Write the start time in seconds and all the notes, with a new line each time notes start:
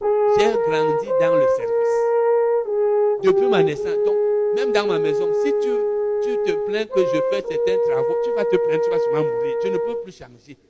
0.01 G#4
0.51 A#4
1.06 C5
1.59 A#4
2.65 G#4
3.19 G4
3.73 G#4
6.89 C5
7.44 A#4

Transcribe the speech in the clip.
j'ai grandi dans le service. Depuis ma naissance. Donc, même dans ma maison, si tu, tu te plains que je fais certains travaux, tu vas te plaindre, tu vas sûrement mourir. Je ne peux plus changer.